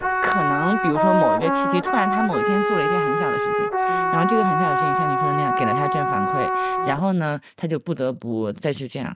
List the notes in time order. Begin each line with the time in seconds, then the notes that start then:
0.01 F#4
0.95 D#4
1.41 C#4
1.84 F#4
2.32 G#4
3.71 F#4